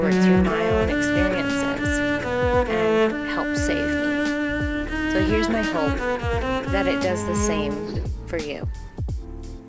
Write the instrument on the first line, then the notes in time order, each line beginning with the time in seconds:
cello
0.00 F#3
0.47 A3
0.88 D4
1.33 C#4
1.78 D4
2.23 B3
2.66 A3
3.10 D4
4.89 D#4
5.29 E4
5.54 D#4
5.75 C#4
5.98 B3
6.19 A#3
6.41 C4
6.64 C#4
7.07 G#3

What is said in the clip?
work through my own experiences and help save me. So here's my hope that it does the same for you.